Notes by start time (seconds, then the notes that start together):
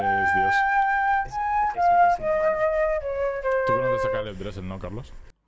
0.00 G5
1.30 G#5
1.75 F5
2.18 D#5
3.00 C#5
3.43 C5